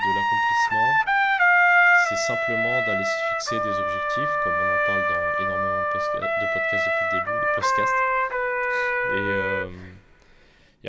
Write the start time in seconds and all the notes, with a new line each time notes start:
0.00 A#5
0.70 A5
1.06 G5
1.39 F5
2.06 E5
3.46 D5
6.21 E5
7.25 D5
7.61 C5
8.30 B4